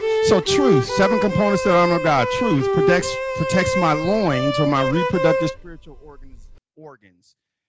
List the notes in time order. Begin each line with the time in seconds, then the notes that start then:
0.00 A4
0.46 G4
0.87 B4
1.29 C5
2.14 B4
2.59 G4
3.00 C5
4.29 D5
4.75 C5
4.92 B4
5.13 C5